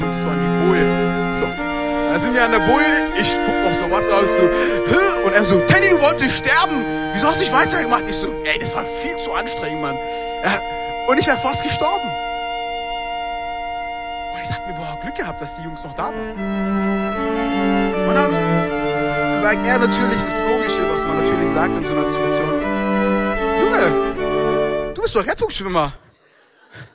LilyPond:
<<
  \new Staff \with { instrumentName = "violin" } { \time 4/4 \tempo 4 = 77 f''2. g''4 | f''4 dis''4 d''2 | g''2. f''4~ | f''1~ |
f''1~ | f''4 e''4~ e''16 f''8. d''8 e''8 | f''4 e''2. | d''4 e''2 d''4 | }
  \new Staff \with { instrumentName = "violin" } { \time 4/4 gis'2 ais'2~ | ais'4 c''4 ais'2~ | ais'1~ | ais'1~ |
ais'1~ | ais'2 a'2~ | a'4 ais'4 a'8 g'4. | fis'4 b'4 a'8 g'8 fis'4 | }
  \new Staff \with { instrumentName = "viola" } { \time 4/4 c'2 d'4 dis'4 | f'1 | dis'2. d'4~ | d'1~ |
d'1~ | d'2 cis'4 d'4~ | d'2. cis'4 | d'2 cis'4 a4 | }
  \new Staff \with { instrumentName = "cello" } { \time 4/4 f2 ais4 dis'4 | d'4 a4 ais4 ais,4 | dis2. ais4~ | ais1~ |
ais1~ | ais8 a8 g4 a8 g8 fis8 e8 | d4 g4 a4 a,4 | d4 g4 a4 d4 | }
>>